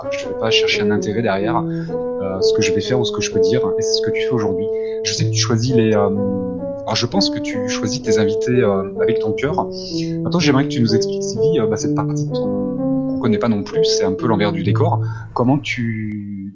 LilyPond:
\new Staff \with { instrumentName = "tuba" } { \time 4/4 \tempo 4 = 127 cis'8 b8 a8 gis8 fis4 e4 | b4 a4 gis4 a4~ | a2. a,4 | a4 b4 cis'4 d'4 |
b4 a4 g4 a4 | fis4 e4 d4 g4 | a4 d4 b4 c'4 | gis4 a4 e4 a,4 | }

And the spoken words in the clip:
Je vais pas chercher un intérêt derrière euh, ce que je vais faire ou ce que je peux dire. Et c'est ce que tu fais aujourd'hui. Je sais que tu choisis les. Euh, alors, je pense que tu choisis tes invités euh, avec ton cœur. Maintenant, j'aimerais que tu nous expliques, Sylvie, euh, bah, cette partie de ton qu'on connaît pas non plus. C'est un peu l'envers du décor. Comment tu.